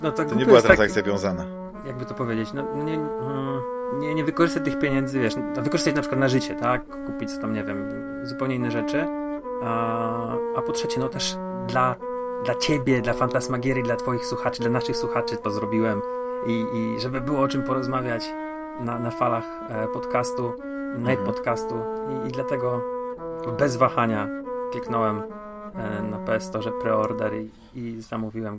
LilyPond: \new Staff \with { instrumentName = "bassoon" } { \time 4/4 \tempo 4 = 70 a4 fis4 gis4 a4 | b4 cis'4 d'2 | cis'2 d'4 b4 | ais4 fis4 b4 b,4 |
b4 ais4 b2 | cis'4 dis'4 e'4 b4 | cis'8 b8 a4 b4 e4 | cis'8 b8 a8 gis8 fis4 b4 | }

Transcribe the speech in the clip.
no tak to nie była transakcja tak, wiązana. Jakby to powiedzieć, no, no nie, mm, nie, nie wykorzystać tych pieniędzy, wiesz, no, wykorzystać na przykład na życie, tak? Kupić tam, nie wiem, zupełnie inne rzeczy. A, a po trzecie, no też dla, dla ciebie, dla Fantasmagierii, dla twoich słuchaczy, dla naszych słuchaczy to zrobiłem i, i żeby było o czym porozmawiać na, na falach e, podcastu, mhm. podcastu i, i dlatego bez wahania kliknąłem na PS Store preorder i, i zamówiłem